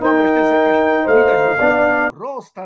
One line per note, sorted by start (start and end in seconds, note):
0.00 1.05 D#4
0.00 1.58 D#4
0.00 1.03 A#4
0.00 1.07 G5
1.03 1.59 A3
1.03 1.56 C5
1.03 2.10 F5
1.57 2.10 B3
1.57 2.10 D4
1.57 2.10 D5